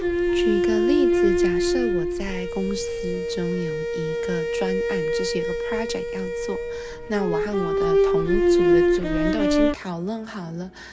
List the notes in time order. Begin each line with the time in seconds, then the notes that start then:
0.00 F4
2.27 A#4
7.11 G#4
7.51 G4
8.26 F4
9.03 D#4
9.38 D4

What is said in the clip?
举一个例子，假设我在公司中有一个专案，就是有个 project 要做，那我和我的同组的组员都已经讨论好了，